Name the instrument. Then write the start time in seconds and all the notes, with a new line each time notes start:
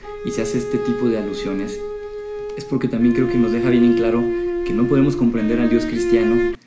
viola
0.03 G#4
2.98 F4
5.35 D#4
5.94 F4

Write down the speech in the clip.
y se hace este tipo de alusiones, es porque también creo que nos deja bien en claro que no podemos comprender al Dios cristiano